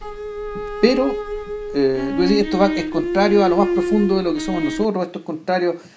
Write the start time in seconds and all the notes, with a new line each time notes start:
0.00 G#4
1.96 C#4
2.42 D#4
2.91 F4
4.35 D#4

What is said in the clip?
Pero eh, tú decís, esto va, es contrario a lo más profundo de lo que somos nosotros, esto es contrario